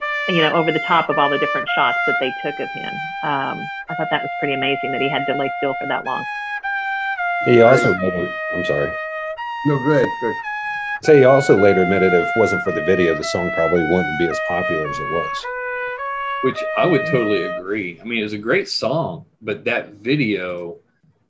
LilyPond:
\new Staff \with { instrumentName = "trumpet" } { \time 4/4 \tempo 4 = 109 d''4 f''4 d''4 f''4 | g''2. f''4~ | f''2. gis''4 | g''4 f''4. dis''4.~ |
dis''4 ais''2 gis''4 | fis''4 f''2 dis''4 | e''4 fis''4 dis''4 cis''4 | b'4 cis''4 dis''2 | }